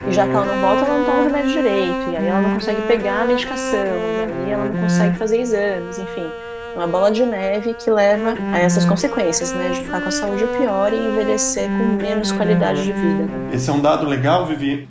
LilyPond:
\new Staff \with { instrumentName = "cello" } { \time 4/4 \tempo 4 = 140 c4 c'4 b4 c'4~ | c'4 g4 a4 b4 | c'4 a4 c4 f4 | ais1~ |
ais2. a8 g8 | f4 ais4 c'4 d'4 | b4 c'2 g4 | a8 g8 f8 d8 g4 c4 | }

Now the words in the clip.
E já que ela não volta, ela não toma o remédio direito, e aí ela não consegue pegar a medicação, e aí ela não consegue fazer exames, enfim. É uma bola de neve que leva a essas consequências, né? De ficar com a saúde pior e envelhecer com menos qualidade de vida, né? Esse é um dado legal, Vivi.